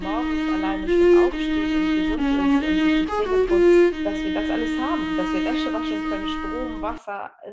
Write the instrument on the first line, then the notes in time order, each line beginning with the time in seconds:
viola
0.02 D#4
0.86 F4
1.32 D#4
2.18 C#4
2.61 D#4
3.08 G#4
3.25 F#4
3.49 F4
3.92 D#4